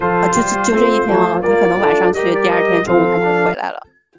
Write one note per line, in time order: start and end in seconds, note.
0.00 0.33 F3
0.00 0.72 F4
0.00 0.34 A4
0.00 1.42 C5
0.34 0.71 G3
0.34 0.70 G4
0.71 1.06 A3
0.71 1.07 C4
0.71 2.14 F4
1.07 1.42 F3
1.07 1.43 A3
1.42 1.78 A#3
1.42 1.79 A#3
1.42 2.13 D5
1.79 2.12 A3
1.79 2.15 D4
2.12 2.83 G3
2.12 2.85 G4
2.12 2.85 A#4
2.12 2.32 D#5
2.34 2.50 D5
2.50 2.86 D#5
2.85 3.54 F3
2.85 3.21 C4
2.85 3.54 A4
2.85 3.54 F5
3.23 3.54 D4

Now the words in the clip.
啊，就是就这一天哦，他可能晚上去，第二天中午他就回来了。”